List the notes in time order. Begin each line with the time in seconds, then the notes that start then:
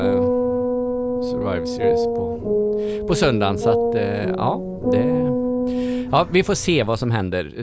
0.00 B3
1.79 A#3
2.43 G#3
3.61 A#3
4.21 F#3
4.83 B3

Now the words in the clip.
eh, Survivor Series på, på söndagen. Så att, eh, ja, det... Ja, vi får se vad som händer.